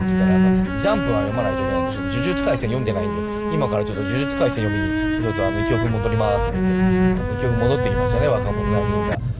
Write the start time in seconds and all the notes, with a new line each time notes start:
0.00 F#3
0.66 C#4
1.29 C4
1.94 C#4
2.63 G#3
3.93 C#4
4.56 D#4
5.22 E4
5.88 A#3
6.52 F#3
7.17 B3
8.46 G#3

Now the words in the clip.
って言ったら、あの、ジャンプは読まないといけないんで、ちょっと呪術回戦読んでないんで、今からちょっと呪術回戦読みに、ちょっとあの、記憶戻りますとか言って、あの、記憶戻ってきましたね、若者何人か。